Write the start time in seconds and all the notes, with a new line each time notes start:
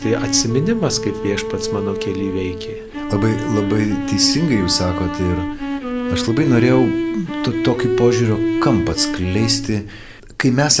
0.00 C#4
0.47 A3
2.94 D4
3.88 C#4
4.36 D4
5.58 C#4
5.81 B3
6.27 E4
7.28 D4
7.51 E4
7.74 F#4
8.23 E4
8.94 D4
9.21 C#4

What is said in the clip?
tai atsiminimas, kaip viešpats mano keli veikia. Labai, labai teisingai jūs sakote ir aš labai norėjau to, tokį požiūrio kampą atskleisti, kai mes